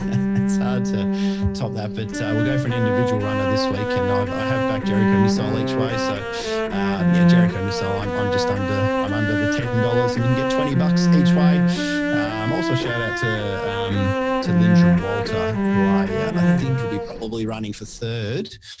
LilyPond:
\new Staff \with { instrumentName = "cello" } { \time 4/4 \tempo 4 = 112 g1 | d'4 b4 c'4 b4 | c'4 g4 c4 c'8 ais8 | a8 g8 f4 ais4 b4 |
c'4 d'4 b4 c'4 | f2 d'4 e'4 | f'4 ais4 c'4 f4 | ais8 a8 g4 a8 f8 ais4 | }